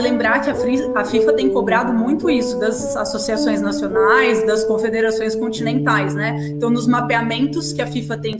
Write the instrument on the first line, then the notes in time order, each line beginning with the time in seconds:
tuba
0.00 D4
0.26 C#4
0.54 B3
1.12 A3
1.39 G3
1.65 F#3
2.23 B3
2.79 C#4
3.33 D4
3.91 A3
5.57 D3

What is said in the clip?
lembrar que a FIFA tem cobrado muito isso das associações nacionais, das confederações continentais, né? Então, nos mapeamentos que a FIFA tem